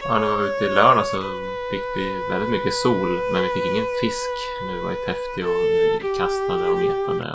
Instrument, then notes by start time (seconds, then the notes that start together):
violin
0.00 C#5
1.21 B4
5.41 A4
6.02 G4